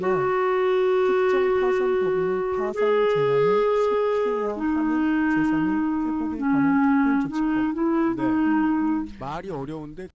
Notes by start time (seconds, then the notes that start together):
0.00 F#4
2.73 G#4
4.55 D#4
6.37 C#4
7.28 D#4
7.73 E4
8.14 D#4